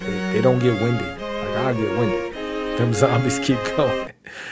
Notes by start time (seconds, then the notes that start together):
0.00 F#3 A#4 C#5 F#5
0.56 C#4 G#4 F5
1.17 G#3 C5 D#5
1.45 F#4
1.71 A#3 F4 A#4 C#5
2.33 C4 D#4 G#4 D#5
2.89 C#4 F5
3.47 C4 G#4 C5 D#5
3.76 G4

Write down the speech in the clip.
They, they don't get winded. Like I'll get winded. Them zombies keep going.